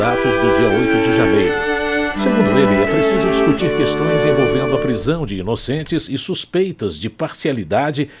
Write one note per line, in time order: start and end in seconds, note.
0.00 0.72 E4
0.00 0.70 G4
0.00 0.69 B4
0.00 1.44 G5
0.69 1.44 C#4
0.69 1.42 E4
0.69 2.12 A4
1.45 2.86 D4
1.45 2.15 D4
1.45 2.17 F#5
2.15 2.86 G3
2.15 2.86 B4
2.15 3.59 E5
2.86 3.58 A3
2.86 3.57 C#4
2.86 3.21 A4
3.21 3.57 G4
3.58 5.00 D3
3.58 5.02 A3
3.58 5.01 F#4
3.58 5.02 D5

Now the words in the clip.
atos do dia 8 de janeiro. Segundo ele, é preciso discutir questões envolvendo a prisão de inocentes e suspeitas de parcialidade